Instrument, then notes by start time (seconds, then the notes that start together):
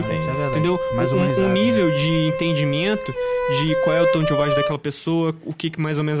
violin
0.00 C5
3.14 B4
3.67 C5
4.21 D5